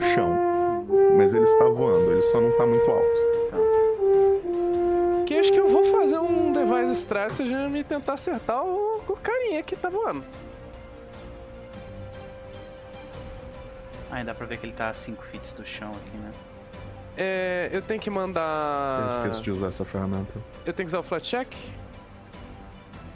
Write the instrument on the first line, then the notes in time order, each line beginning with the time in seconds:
horn
0.00 F4
0.88 G4
1.32 A4
1.77 A#4
3.54 A4
3.97 G4
4.43 F4
5.32 G4
6.19 F4
7.05 C5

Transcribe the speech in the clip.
chão. Uhum. Mas ele está voando. Ele só não tá muito alto. Tá. Que acho que eu vou fazer um device strategy e tentar acertar o, o carinha que tá voando. Ah, dá pra ver que ele tá a 5 feet do chão aqui, né? É, eu tenho que Eu mandar. esqueço de usar essa ferramenta. Eu tenho que usar o flat check?